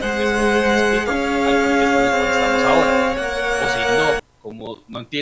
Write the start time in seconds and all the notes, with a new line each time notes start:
0.00 G#3 G#4 C5 F#5
1.05 C#4 C#5 F5
2.11 C4
3.16 A#3 A#4 F#5